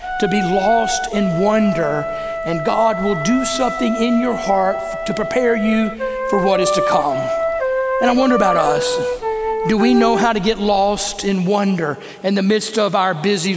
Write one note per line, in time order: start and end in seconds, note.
0.00 1.08 F#5
1.11 5.97 E5
5.98 6.49 C5
6.49 7.03 D5
7.07 7.59 E5
7.59 8.14 C5
8.15 8.63 D5
8.63 9.17 B4
9.21 9.75 A4
9.76 10.30 G4